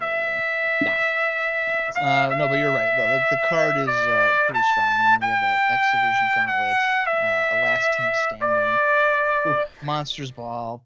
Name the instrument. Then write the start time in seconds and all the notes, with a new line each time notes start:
trumpet
0.00 E5
1.95 F5
2.29 E5
3.86 D5
4.54 A5
5.21 G5
6.47 F#5
7.06 E5
8.40 D5